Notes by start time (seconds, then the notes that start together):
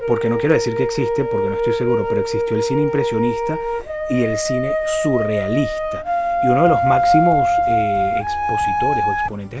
0.00 A#4
3.85 D#5
6.02 F5
8.20 G#5